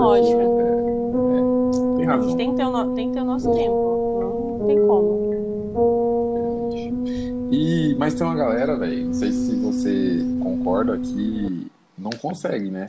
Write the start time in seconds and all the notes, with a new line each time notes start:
0.00 A#3
1.12 B3
3.44 A#3
4.59 G#3
5.74 A#3
6.89 B3